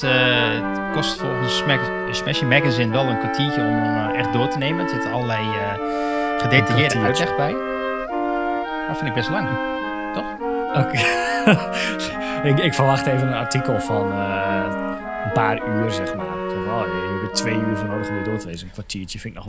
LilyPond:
<<
  \new Staff \with { instrumentName = "flute" } { \time 4/4 \tempo 4 = 104 b'4. cis''8 dis''2 | b'4 g''4 fis''4 g''4 | a''2 f''2 | g''4 dis''4 f''4 g''4~ |
g''4 gis''4 fis''4 f''4 | dis''2 f''2~ | f''4 dis''4 e''4 dis''4 | cis''2 dis''4 b'4 | }
  \new Staff \with { instrumentName = "oboe" } { \time 4/4 fis'4 g'4 a'2 | gis'4 a'2 b'4 | a'4 cis''4 d''2~ | d''4 c''4 ais'2 |
c''2 ais'4 gis'4 | ais'4 gis'2. | ais'2 gis'4 fis'8 gis'8 | ais'2. gis'4 | }
  \new Staff \with { instrumentName = "clarinet" } { \time 4/4 d'4. e'8 fis'2 | e'2 d'2 | e'4 a'2. | g'2 f'4 dis'4~ |
dis'2 cis'8 dis'8 f'8 cis'8 | ais8 dis'8 c'4 cis'2~ | cis'4 dis'8 cis'8 b8 cis'8 dis'8 e'8 | fis'2 dis'2 | }
  \new Staff \with { instrumentName = "bassoon" } { \time 4/4 b8 a8 g4 fis2 | gis8 e8 cis'4 d'4 b4 | cis'4 a4 d'2 | b4 c'4 d'4 dis'4 |
c'4 gis4 ais8 c'8 b4 | fis4 gis4 cis4 cis'8 c'8 | ais8 gis8 g4 gis8 ais8 b4 | fis2 g4 gis4 | }
>>